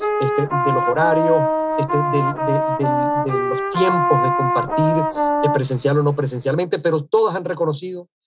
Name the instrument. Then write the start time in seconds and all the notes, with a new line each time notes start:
trombone
0.00 G#4
0.50 F4
0.95 D#4
1.88 F4
2.35 D#4
2.81 D4
3.29 G4
3.74 F4
4.70 D#4
5.14 D4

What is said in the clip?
este, de los horarios, este, de, los tiempos de compartir eh, presencial o no presencialmente, pero todas han reconocido